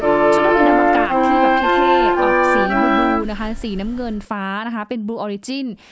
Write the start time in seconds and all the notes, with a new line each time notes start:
0.00 D3 F4 A4 D5
0.53 D4 F5
1.08 C4 E4 C5 G5
1.61 F4 A5
2.15 B3 D5 G5
2.66 C#4 E4 E5